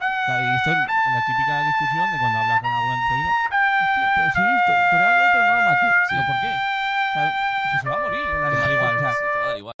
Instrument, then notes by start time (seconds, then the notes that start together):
trumpet
0.00 F#5
0.88 A5
2.63 A#5
3.50 G5
4.34 F5
6.08 G5
7.85 D5